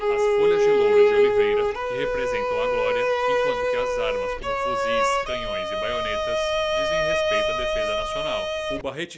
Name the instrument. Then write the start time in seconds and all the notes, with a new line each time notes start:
violin
0.00 G#4
1.74 B4
4.42 C#5
5.26 D#5